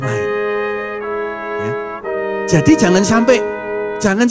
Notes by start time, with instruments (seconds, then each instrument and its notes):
0.00 tuba G#3, trombone G#4, horn C5, trumpet D#5
1.00 trombone E4, horn G#4, trumpet C#5
2.02 tuba G3, trombone D#4, horn A#4, trumpet D#5
3.04 tuba G#3, horn G#4, trumpet B4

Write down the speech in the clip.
lain. Ya. Jadi jangan sampai jangan